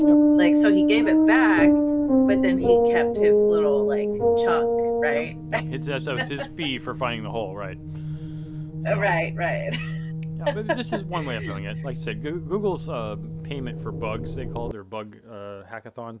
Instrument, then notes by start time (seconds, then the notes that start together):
tuba
0.00 D4
1.02 D#4
1.57 D4
2.08 C4
2.63 A#3
3.14 G#3
4.20 A#3
5.22 D#3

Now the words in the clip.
Yep. Like so, he gave it back, but then he kept his little like chunk, yep. right? Yep. His, that was his fee for finding the hole, right? So, right, right. yeah, but this is one way of doing it. Like I said, Google's uh, payment for bugs, they call it their bug uh, hackathon